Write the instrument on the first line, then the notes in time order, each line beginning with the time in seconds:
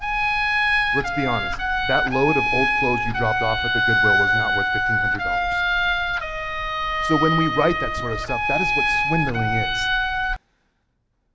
oboe
0.00 G#5
1.03 F5
1.58 F#5
2.10 G#5
3.13 F#5
5.18 F5
6.20 D#5
8.28 G#5
9.33 F#5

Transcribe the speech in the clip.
Let's be honest. That load of old clothes you dropped off at the Goodwill was not worth $1,500. So when we write that sort of stuff, that is what swindling is.